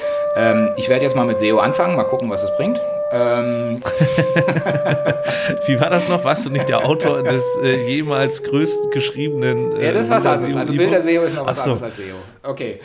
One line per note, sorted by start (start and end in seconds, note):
0.00 0.75 D5
0.75 2.27 C5
2.29 3.80 D5
3.81 4.57 C5
4.58 6.48 D5
6.48 6.84 C5
6.84 7.98 B4
8.03 8.38 A4
8.38 9.13 G#4
9.14 9.88 A4
9.88 10.64 F4
10.66 11.42 E4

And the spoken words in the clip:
Ähm, ich werde jetzt mal mit SEO anfangen, mal gucken, was es bringt. Ähm. Wie war das noch? Warst du nicht der Autor des äh, jemals größten geschriebenen? Äh, ja, das ist was anderes. Also Bilder-SEO ist noch was so. anderes als SEO. Okay.